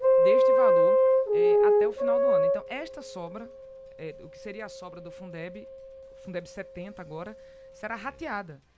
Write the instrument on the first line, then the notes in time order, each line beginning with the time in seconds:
horn
0.00 C5
1.26 G#4
1.96 C#5
2.59 C5